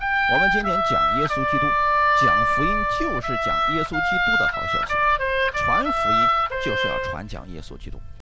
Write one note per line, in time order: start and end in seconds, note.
0.00 0.63 G5
0.63 1.29 E5
1.29 3.22 D5
3.22 3.87 E5
3.92 4.52 F5
4.52 4.85 E5
4.88 5.18 D5
5.18 5.51 C5
5.53 5.84 D5
5.84 6.49 E5
6.50 7.15 C5